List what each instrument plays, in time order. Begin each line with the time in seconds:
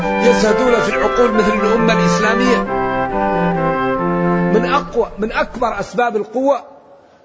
0.00 cello G3, trombone D4, flute B4, oboe G5
0.44 cello A3, trombone A4, flute C5, oboe F5
0.68 cello B3, flute D5
0.89 cello C4, trombone G4, flute C5, oboe E5
1.13 cello B3
1.32 cello A3, trombone F4, oboe F5
1.54 cello G3, trombone G4, oboe E5
1.76 cello F3, trombone A4, oboe D5
2.21 cello G3, trombone G4, flute B4
2.44 trombone F4
2.64 cello C3, trombone E4, flute G4, oboe C5
3.10 cello G3, trombone D4, oboe B4
3.33 cello F3
3.55 cello E3, trombone C4, oboe C5
3.74 cello C3
3.97 cello F3, flute F4, oboe A4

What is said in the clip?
يزهدون في العقول مثل الأمة الإسلامية. من أقوى من أكبر أسباب القوة